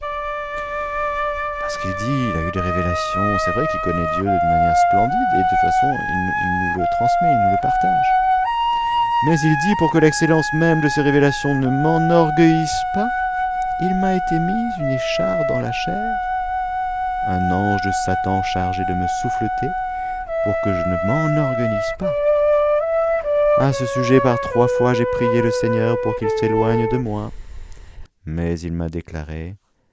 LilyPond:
\new Staff \with { instrumentName = "flute" } { \time 4/4 \tempo 4 = 71 d''2. dis''4~ | dis''4 f''4 fis''4 gis''4 | f''4 fis''4 ais''4 gis''8 ais''16 gis''16~ | gis''4.~ gis''16 fis''2~ fis''16~ |
fis''4. e''4 fis''4.~ | fis''1 | e''2 d''4 e''8 d''8 | cis''4 b'2 a'4 | }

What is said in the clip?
Parce qu'il dit, il a eu des révélations, c'est vrai qu'il connaît Dieu d'une manière splendide, et de toute façon, il, nous le transmet, il nous le partage. Mais il dit, pour que l'excellence même de ces révélations ne m'enorgueillisse pas, il m'a été mis une écharde dans la chair, un ange de Satan chargé de me souffleter, pour que je ne m'enorgueillisse pas. À ce sujet, par trois fois j'ai prié le Seigneur pour qu'il s'éloigne de moi, mais il m'a déclaré